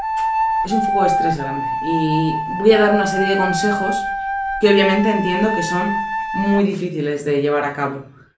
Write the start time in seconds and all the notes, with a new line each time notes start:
0.00 A5
0.69 G5
1.37 A5
2.69 G5
4.63 A5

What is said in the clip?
es un foco de estrés grande. Y voy a dar una serie de consejos que obviamente entiendo que son muy difíciles de llevar a cabo.